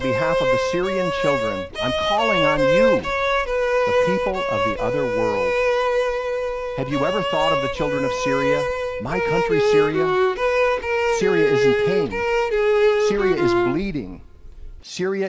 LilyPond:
\new Staff \with { instrumentName = "violin" } { \time 4/4 \tempo 4 = 139 c''2 cis''2 | dis''4 cis''4 c''4 cis''4 | b'2 cis''4 b'4~ | b'1 |
cis''2 b'2~ | b'4 ais'4 gis'4 fis'4 | b'4 ais'4 gis'2 | ais'4 gis'4. fis'8 f'4 | }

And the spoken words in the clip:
behalf of the Syrian children. I'm calling on you, the people of the other world. Have you ever thought of the children of Syria, my country, Syria? Syria is in pain. Syria is bleeding. Syria